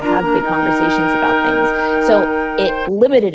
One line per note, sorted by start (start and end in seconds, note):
0.00 0.20 D4
0.00 0.21 F4
0.00 2.66 A#4
0.00 0.42 A#5
0.20 0.40 A#3
0.20 0.42 D4
0.41 1.23 D#4
0.41 2.89 D#4
0.41 2.89 G5
1.25 2.89 D#3
2.66 2.87 C5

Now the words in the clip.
have big conversations about things. So it limited